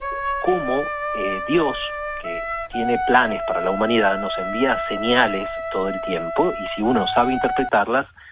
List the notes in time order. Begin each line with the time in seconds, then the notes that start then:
0.01 C#5
0.44 D5
2.22 E5
2.71 F#5
3.16 E5
6.83 F#5